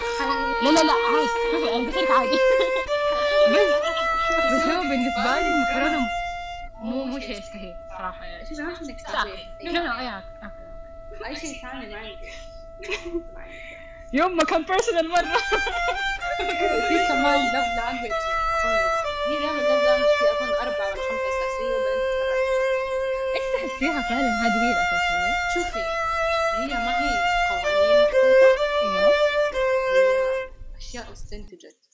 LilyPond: \new Staff \with { instrumentName = "violin" } { \time 4/4 \tempo 4 = 63 ais'2 c''4 d''4 | e''4 f''2 e''4~ | e''1~ | e''1 |
g''8 f''16 g''16 f''2 e''4 | d''2 c''2~ | c''4 f''2 e''4 | f''4 d''8 c''8 d''4 c''4 | }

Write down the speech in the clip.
عادي، لا لا لا عادي. شوفي أنا قلت لك عادي. بس بس هو بالنسبة لي المكرونة مو مو شيء يشتهي صراحة يعني. شوفي اهم شيء انك تحبيه لا لا أكل أكل. اي شيء ثاني ما عندي ما عندي يوم ما كان personal مرة. في كمان love language يعني أظن هي دائما ال love language في أظن أربع ولا خمسة أساسية وبعدين تتفرع إيش تحسيها فعلا؟ هذه هي الأساسية؟ شوفي هي ما هي قوانين محطوطة؟ إيوه. هي أشياء استنتجت.